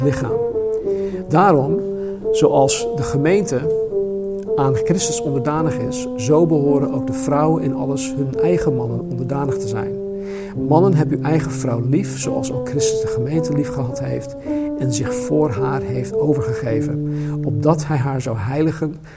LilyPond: \new Staff \with { instrumentName = "tuba" } { \time 4/4 \tempo 4 = 108 c'8 ais8 a8 g8 fis4 g4 | a4 ais4. a8 g4 | a4 ais4 b2 | c'2. a4 |
f4 g2 c4~ | c2 c'8 b8 a4 | b4 cis'4 d'4 b4 | g4 a4 d2 | }